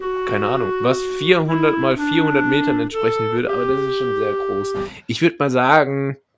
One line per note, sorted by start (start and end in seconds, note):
0.00 1.45 F#4
1.45 1.94 E4
1.95 2.91 D4
2.91 3.39 A4
3.46 4.89 G4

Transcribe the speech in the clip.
Keine Ahnung, was 400 mal 400 Metern entsprechen würde, aber das ist schon sehr groß. Ich würde mal sagen,